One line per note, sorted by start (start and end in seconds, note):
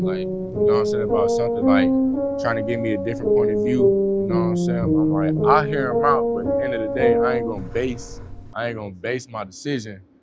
0.00 0.54 F#3
0.54 1.08 G#3
1.09 1.61 A#3
1.61 2.13 C4
2.13 3.20 C#4
3.23 3.76 G#3
3.77 4.28 G3
4.28 4.82 F3
4.82 5.36 D#3
5.38 5.89 G#3
5.89 6.43 A#3
6.44 6.98 C#4
6.98 7.52 A#3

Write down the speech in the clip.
Like, you know what I'm saying, about something like trying to give me a different point of view. You know what I'm saying? I'm like, I hear him out, but end of the day, I ain't gonna base I ain't gonna base my decision